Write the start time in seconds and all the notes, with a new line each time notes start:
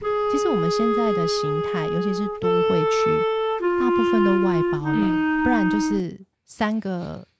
0.01 G#4
2.40 A4
3.60 F4
4.81 D#4